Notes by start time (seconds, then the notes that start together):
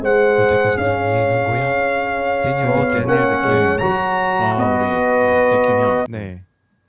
0.00 G#3 G#4 C5 F#5
0.77 C#4 C#5 F5
2.65 B3
3.03 A#3 C#4 F#5
3.43 G#3
3.78 F#3 F#4 A#5
4.56 B3 B4 D#5